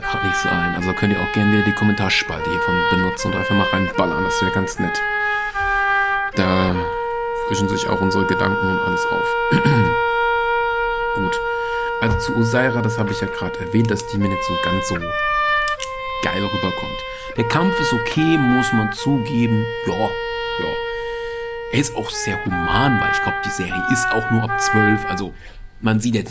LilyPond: \new Staff \with { instrumentName = "oboe" } { \time 4/4 \tempo 4 = 76 g'4 gis'2 ais'4 | c''4 ais'4 gis'4 g'4 | c''8 ais'2.~ ais'8~ | ais'1~ |
ais'2 c''4 d''4 | c''2 ais'4 g'4 | ais'1 | gis'8 g'4. fis'4 g'4 | }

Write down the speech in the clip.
gerade nichts ein. Also könnt ihr auch gerne wieder die Kommentarspalte hiervon benutzen und einfach mal reinballern. Das wäre ganz nett. Da frischen sich auch unsere Gedanken und alles auf. Gut. Also zu Osaira, das habe ich ja gerade erwähnt, dass die mir nicht so ganz so geil rüberkommt. Der Kampf ist okay, muss man zugeben. Ja, ja. Er ist auch sehr human, weil ich glaube, die Serie ist auch nur ab zwölf. Also man sieht jetzt